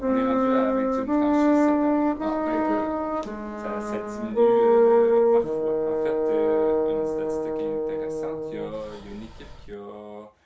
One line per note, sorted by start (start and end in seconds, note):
0.00 1.06 C4
1.06 2.15 D4
2.18 3.25 D#4
3.25 4.34 G#3
4.34 5.42 A#3
5.42 8.70 D#3